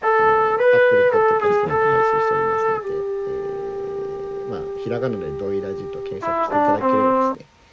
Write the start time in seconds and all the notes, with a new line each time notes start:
0.02 A4
0.59 B4
1.12 A4
1.40 G#4
1.69 A4
2.82 G4
6.21 E4
6.51 D4
6.81 C4